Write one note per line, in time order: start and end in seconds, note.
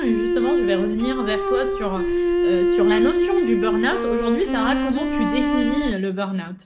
0.00 0.99 F4
1.00 1.96 G4
1.96 3.90 F4
3.90 4.39 A#3
4.46 4.94 C4
4.94 5.92 D4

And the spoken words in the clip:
Et justement, je vais revenir vers toi sur, euh, sur la notion du burn-out. Aujourd'hui, Sarah, comment tu définis le burn-out?